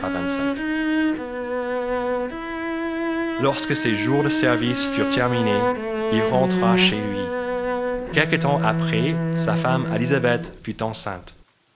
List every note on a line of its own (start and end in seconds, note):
0.00 0.56 C#4
0.56 1.14 D#4
1.16 2.29 B3
2.29 3.45 E4
3.48 4.64 D#4
4.64 5.21 C#4
5.22 5.75 B3
5.75 6.32 A3
6.32 6.90 F#3
6.90 8.06 B3
8.12 10.43 E3